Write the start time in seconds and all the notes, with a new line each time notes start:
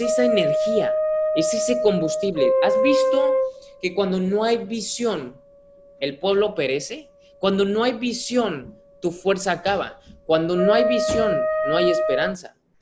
0.00 D#5
2.35 C5
3.52 C#5
10.56 D#5